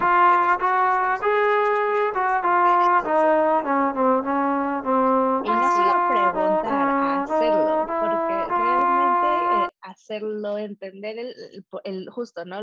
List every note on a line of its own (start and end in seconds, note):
0.00 0.59 F4
0.60 1.20 F#4
1.22 2.13 G#4
2.14 2.43 F#4
2.43 3.03 F4
3.04 3.64 D#4
3.64 3.94 C#4
3.94 4.23 C4
4.23 4.83 C#4
4.83 5.44 C4
5.47 6.34 F4
6.34 6.64 D#4
6.68 7.28 C#4
7.28 7.87 D#4
7.87 8.48 E4
8.49 9.69 F4